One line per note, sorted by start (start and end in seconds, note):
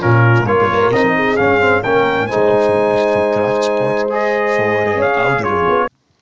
0.00 0.45 A#2
0.00 0.45 C#4
0.00 0.45 F4
0.00 0.46 A#4
0.45 0.90 A#3
0.45 0.92 F4
0.45 1.15 A#4
0.45 0.91 C#5
0.91 1.37 C4
0.91 1.37 D#4
0.91 1.36 D#5
1.15 1.83 G#4
1.36 1.59 C#4
1.36 1.83 C#4
1.36 1.81 F5
1.59 1.82 C4
1.83 2.29 A#3
1.83 2.30 C#4
1.83 2.27 A#4
1.83 2.26 G5
2.26 4.95 G#3
2.26 4.09 D#4
2.26 4.96 C5
2.26 4.07 G#5
4.09 5.43 G#4
4.09 5.01 D#5
4.95 5.63 C#4
4.95 5.40 C#5
4.95 5.43 F5
5.40 5.88 F4
5.40 5.85 G#4
5.40 5.88 C#5
5.68 5.88 B3